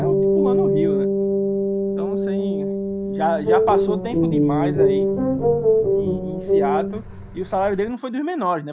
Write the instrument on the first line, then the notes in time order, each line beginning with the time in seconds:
tuba
0.00 G3
3.45 A3
3.67 G3
3.86 F#3
4.12 E3
4.30 D3
4.76 G3
5.16 C4
5.40 A#3
5.61 A3
5.83 G3
6.04 F#3
6.47 G3